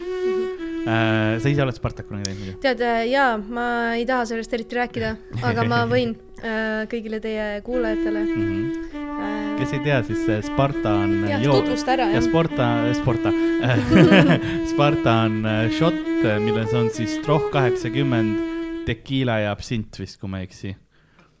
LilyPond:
\new Staff \with { instrumentName = "viola" } { \time 4/4 \tempo 4 = 101 fis'4 e'2 fis'4~ | fis'1~ | fis'1~ | fis'4 e'2 d'4~ |
d'4 e'8 d'8 e'4 d'4 | e'4 d'4 e'4 b4 | e'2 dis'4 e'8 gis'8 | a'8 dis'8 gis'8 fis'8 e'2 | }